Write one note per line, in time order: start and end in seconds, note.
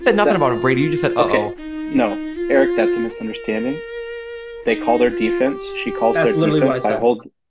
0.00 1.56 F4
1.58 2.36 D#4
2.36 3.10 F4
3.10 4.65 A#4
4.68 5.07 D#4
5.10 5.44 F4
5.44 7.00 G4